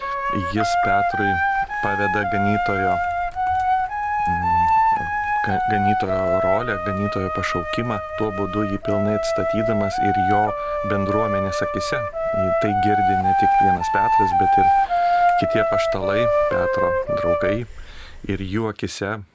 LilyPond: \new Staff \with { instrumentName = "flute" } { \time 4/4 \tempo 4 = 109 cis''4 f''4 g''4 gis''4 | f''2 fis''4 gis''4 | a''4 gis''4 fis''4 e''4 | dis''1 |
e''2 fis''4 d''4~ | d''2 e''4 fis''4 | g''4 a''4 g''4 f''4 | e''4 d''4 c''4 d''4 | }